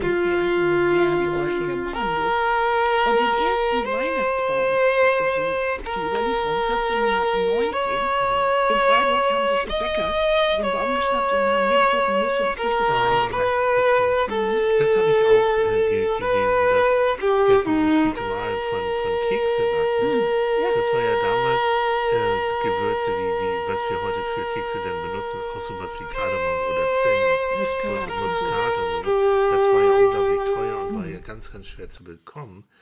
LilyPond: \new Staff \with { instrumentName = "violin" } { \time 4/4 \tempo 4 = 62 f'2 ais'2 | c''2 ais'2 | cis''2 dis''4 cis''4~ | cis''4 ais'8. b'4 a'4~ a'16~ |
a'8. b'4 g'8 dis'8 ais'4~ ais'16~ | ais'1~ | ais'2. c''4~ | c''4 ais'4 g'2 | }